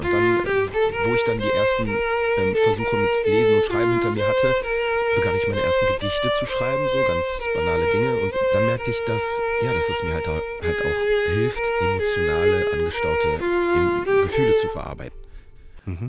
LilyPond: \new Staff \with { instrumentName = "violin" } { \time 4/4 \tempo 4 = 130 f'4 g'8 a'8 ais'4 c''4 | ais'4. a'8 ais'4 a'4 | f'4 c''4 ais'2 | c''4 d''4 c''2 |
ais'2 c''4 ais'4~ | ais'2. gis'4~ | gis'4 ais'4 gis'2 | ais'4 f'4. g'8 a'4 | }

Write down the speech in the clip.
Und dann, äh, wo ich dann die ersten ähm, Versuche mit Lesen und Schreiben hinter mir hatte, begann ich meine ersten Gedichte zu schreiben, so ganz banale Dinge. Und dann merkte ich, dass, ja, dass es mir halt, halt auch hilft, emotionale, angestaute Gefühle zu verarbeiten. Mhm.